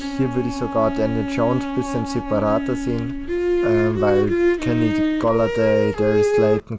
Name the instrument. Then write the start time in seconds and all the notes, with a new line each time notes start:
viola
0.00 C#4
3.28 F4
3.94 F#4
4.28 F4
4.58 D#4
5.28 A#4
5.93 G#4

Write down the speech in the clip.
Hier würde ich sogar Daniel Jones ein bisschen separater sehen, ähm, weil Kenny Golladay, Darius Slayton,